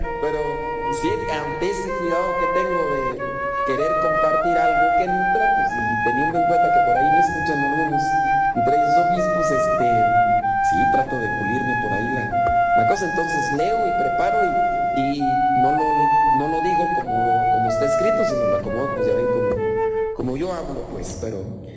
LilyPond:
\new Staff \with { instrumentName = "flute" } { \time 4/4 \tempo 4 = 95 ais'2. c''4~ | c''4 cis''4 dis''4 f''4 | g''4 gis''4 f''4 g''8 gis''8~ | gis''8 g''4 f''4 dis''4 f''8~ |
f''8 g''4 gis''2 f''8~ | f''8 gis''4 f''2~ f''8 | fis''4 a''4 gis''4 fis''4 | e''4 d''8 cis''8 b'4 a'4 | }